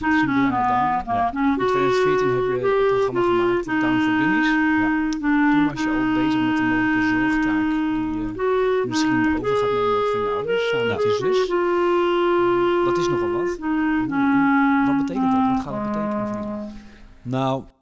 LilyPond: \new Staff \with { instrumentName = "clarinet" } { \time 4/4 \tempo 4 = 115 dis'8 cis'8 b4 ais8 cis'8 fis'4~ | fis'4 g'4 f'4 dis'4~ | dis'2 d'4 dis'4~ | dis'1 |
fis'4 dis'4 gis'2 | ais'4 gis'8 fis'8 f'2~ | f'2 dis'4 cis'4~ | cis'4 c'4 gis2 | }